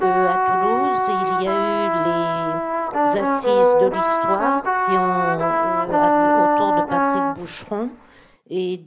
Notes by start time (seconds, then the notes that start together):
0.00 F#4
1.46 E4
2.93 D4
3.18 C#4
3.42 B3
3.91 E4
4.38 C#4
4.65 F#4
5.39 E4
5.91 D4
6.87 C#4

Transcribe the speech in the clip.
euh, à Toulouse, il y a eu les assises de l'histoire qui ont euh, autour de Patrick Boucheron et